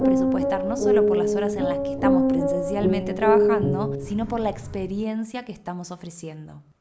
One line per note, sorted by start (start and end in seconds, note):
0.00 0.39 C4
0.39 0.79 C#4
0.79 1.58 G#3
1.58 1.98 C#4
2.01 2.38 C4
2.38 2.78 C#4
2.82 3.20 F#3
3.20 3.61 G#3
3.62 4.02 C#3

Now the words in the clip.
presupuestar no solo por las horas en las que estamos presencialmente trabajando, sino por la experiencia que estamos ofreciendo.